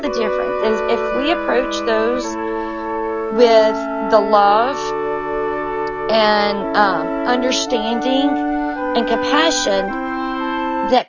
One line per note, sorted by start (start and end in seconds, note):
0.00 0.58 B3
0.00 1.09 F#4
0.00 2.21 B4
0.00 2.21 D5
0.58 1.11 A3
1.11 2.20 G#3
1.11 3.30 E4
2.21 4.40 A3
2.21 8.75 A4
2.21 3.30 C#5
3.30 4.39 C#4
3.30 4.38 E5
4.38 6.55 D3
4.38 6.59 F#4
4.38 6.56 D5
6.55 7.65 C#4
6.55 7.65 E4
6.55 7.66 E5
7.65 9.84 D4
7.65 8.76 D4
7.65 8.74 F#5
8.74 9.86 B3
8.74 9.84 B4
8.74 10.38 G5
9.86 10.94 C4
9.86 10.94 E4
9.86 10.94 C5
10.39 10.93 A5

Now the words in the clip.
the difference is if we approach those with the love and um, understanding and compassion that